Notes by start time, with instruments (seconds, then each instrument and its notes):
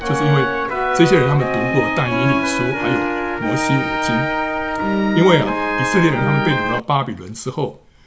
0.00 double bass A#3, saxophone C#4, trumpet C#5, oboe F#5
0.69 double bass B3, saxophone F#4, trumpet B4, oboe E5
1.00 oboe D#5
1.37 double bass C4, trumpet D#5, oboe G#5
1.70 saxophone D#4
2.05 double bass C#4, saxophone E4, trumpet C#5
2.41 trumpet B4
2.72 double bass D4, saxophone F4, trumpet A#4
3.39 saxophone D#4, double bass D#4, oboe G5
4.79 double bass G3, oboe A#5
5.46 double bass G#3, trumpet C5, oboe G#5
6.12 double bass G3, trumpet A#4, oboe G5
6.45 double bass G#3, trumpet C5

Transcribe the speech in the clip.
就是因为这些人他们读过但以理书，还有摩西五经。因为啊，以色列人他们被掳到巴比伦之后，